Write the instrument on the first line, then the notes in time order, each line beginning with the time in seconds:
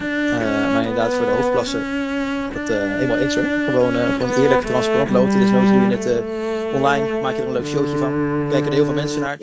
cello
0.00 D4
0.43 C#4
0.84 B3
1.66 C#4
2.54 D4
3.80 C#4
4.21 B3
4.63 A3
5.08 G3
5.94 A3
7.59 D3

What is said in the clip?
Eh, maar inderdaad, voor de hoofdklasse, dat eh helemaal eens hoor. Gewoon, eh, gewoon eerlijk, transparant loten. Desnoods doe je het eh, online, maak je er een leuk showtje van. Kijken er heel veel mensen naar.